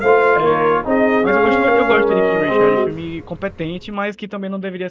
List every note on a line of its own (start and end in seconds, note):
0.00 0.42 A3
0.00 0.84 F4
0.00 0.40 C5
0.00 0.41 F5
0.40 0.83 A#3
0.40 0.82 A#4
0.40 0.85 C#5
0.84 1.26 C4
0.84 1.23 D#4
0.84 1.69 G#4
0.84 1.25 D#5
1.23 2.46 C#4
1.23 1.45 C#4
1.23 2.08 F5
1.45 1.66 C4
1.67 1.87 A#3
1.67 2.51 A#4
1.89 2.09 G#3
2.08 2.49 F#3
2.08 2.91 D#5
2.48 2.91 G#3
2.48 2.89 C4
2.48 2.71 G#4
2.74 2.94 F#4